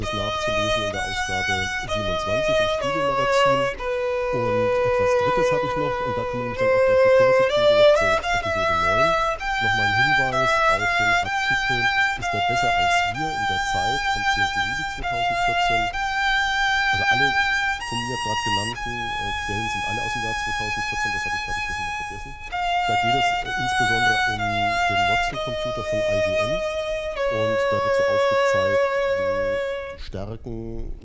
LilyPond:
\new Staff \with { instrumentName = "violin" } { \time 4/4 \tempo 4 = 64 dis''4 fis''4 dis''4 cis''4 | b'2. c''4 | d''8 e''16 f''16 e''4 g''4 e''8 f''8 | g''4 f''4 g''2 |
f''4 g''2 ais''4 | gis''1 | f''4 fis''4 f''4 dis''4~ | dis''4 cis''2. | }